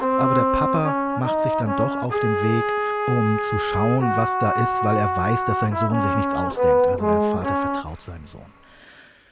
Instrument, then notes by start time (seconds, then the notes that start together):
trombone
0.00 C4
0.82 C#4
1.22 D#4
1.65 C#4
2.10 G#4
4.00 F#4
5.70 E4
5.90 C#4
6.55 B3
6.99 G#3
7.42 C#4